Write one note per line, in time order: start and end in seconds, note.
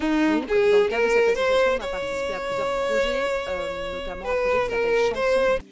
0.00 0.43 D#4
0.48 0.90 G#4
0.90 1.35 A#4
1.35 1.79 C5
1.81 4.24 C#5
4.24 4.68 B4
4.68 5.13 A#4
5.14 5.59 C5